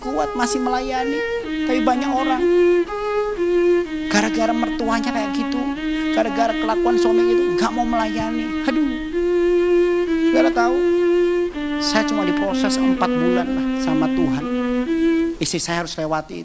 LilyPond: \new Staff \with { instrumentName = "viola" } { \time 4/4 \tempo 4 = 125 gis'2 ais'4 dis'4 | cis'8 dis'8 f'4 gis'4 f'4 | dis'2 cis'2 | dis'4 cis'8 dis'8 f'2 |
dis'2. f'4~ | f'4 e'4 f'2 | d'2 c'4 b4 | c'2 b4 e'4 | }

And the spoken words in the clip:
kuat, masih melayani. Tapi banyak orang Gara-gara mertuanya kayak gitu. Gara-gara kelakuan suami gitu. Nggak mau melayani. Aduh. Saudara tahu. Saya cuma diproses empat bulan lah sama Tuhan. Istri saya harus lewati